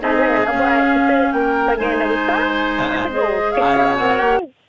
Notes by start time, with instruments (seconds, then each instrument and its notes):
0.00 bassoon C4, clarinet D#4, oboe G#4, flute D#5
0.45 clarinet C#4, bassoon C#4, flute F5
1.31 bassoon A#3, oboe A#4, flute G5
1.76 bassoon G#3, clarinet D#4, oboe C5, flute G#5
3.10 clarinet G#4, flute D#5
3.51 bassoon C#4, oboe C#5, flute F5
3.98 bassoon C4, clarinet A#4, flute F#5
4.20 bassoon A#3